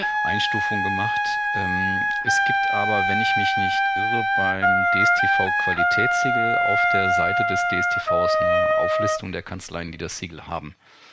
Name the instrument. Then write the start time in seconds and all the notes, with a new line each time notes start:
trumpet
0.00 G#5
2.26 G5
4.61 F5
5.18 G5
5.46 G#5
5.76 F5
8.06 D#5